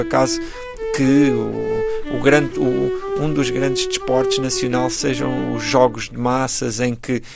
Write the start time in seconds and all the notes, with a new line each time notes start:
0.00 E4
0.52 B4
0.77 A4
1.02 G#4
1.53 A4
2.03 D4
2.26 E4
2.51 F#4
3.00 G4
3.26 F#4
3.99 G4
4.49 F#4
4.71 E4
4.99 D4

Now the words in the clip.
acaso que o, o grande, o, um dos grandes desportos nacional sejam os jogos de massas em que